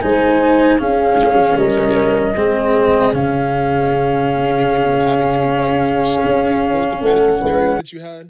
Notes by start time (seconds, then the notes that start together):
0.00 G#3 D#4 C5 G#5
0.78 C#4 G#4 F5
1.55 G3 A#4 D#5
2.35 G#3 C4 G#4
3.12 C#3 C#4 F5
6.23 C#4
7.01 A3 A4 F#5
7.40 G#3 B4